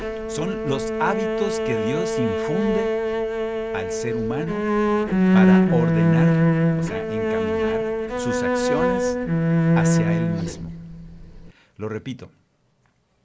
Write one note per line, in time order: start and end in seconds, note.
0.00 4.47 A3
4.47 5.07 G#3
5.11 5.66 F#3
5.66 6.86 E3
6.89 8.08 A3
8.08 9.26 B3
9.26 10.46 E3